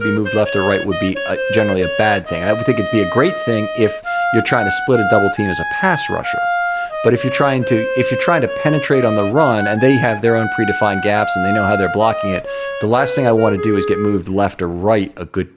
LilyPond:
\new Staff \with { instrumentName = "clarinet" } { \time 4/4 \tempo 4 = 135 ais'8 c''8 cis''4 dis''8 cis''8 c''4 | cis''4 dis''2.~ | dis''4 f''4 fis''4 f''4 | gis''2 f''4. dis''8 |
cis''4 c''2 cis''4 | dis''4 f''8 fis''8 gis''4 fis''4~ | fis''4 f''2 dis''4 | cis''4 b'4 ais'8 gis'4. | }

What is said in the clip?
be moved left or right would be a, generally a bad thing. I would think it'd be a great thing if you're trying to split a double team as a pass rusher. But if you're trying to if you're trying to penetrate on the run and they have their own predefined gaps and they know how they're blocking it, the last thing I want to do is get moved left or right a good